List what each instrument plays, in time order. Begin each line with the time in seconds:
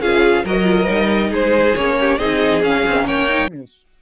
0.00 cello C#4, viola F4, violin G#4 F5
0.44 cello F#3, viola F#4, violin A#4 D#5
0.63 viola F4
0.88 cello G3, viola D#4
1.29 cello G#3, violin G#4 C5
1.75 cello A#3, viola C#4, violin C#5
1.99 violin G4
2.17 cello C4, viola D#4, violin G#4 D#5
2.62 cello C#4, viola C#4, violin F5
2.86 cello C4
3.04 cello A#3, violin C#5 G5
3.28 viola D#4